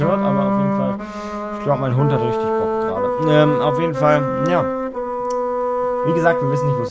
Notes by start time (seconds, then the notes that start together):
0.00 G3
0.97 G#3
1.96 A3
2.93 B3
3.92 C4
4.93 B3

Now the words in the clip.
hört, aber auf jeden Fall, ich glaube, mein Hund hat richtig Bock gerade. Ähm, auf jeden Fall, ja. Wie gesagt, wir wissen nicht, wo es